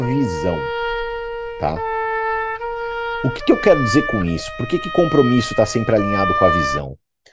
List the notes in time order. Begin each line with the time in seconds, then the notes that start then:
0.00 A#4
1.75 A4
2.59 A#4
3.39 D5
4.26 D#5
5.97 D5